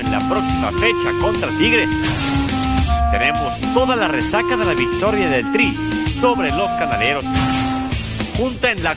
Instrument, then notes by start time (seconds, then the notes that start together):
clarinet
0.00 C4
0.70 F4
1.43 D#4
2.16 C#4
2.48 C4
2.85 A#3
3.59 C4
3.95 D#4
4.31 F4
5.04 C4
5.39 C#4
5.73 D#4
6.13 C#4
6.30 C4
6.48 A#3
7.21 C4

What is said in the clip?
en la próxima fecha contra Tigres. Tenemos toda la resaca de la victoria del Tri sobre los canaleros. Junta en la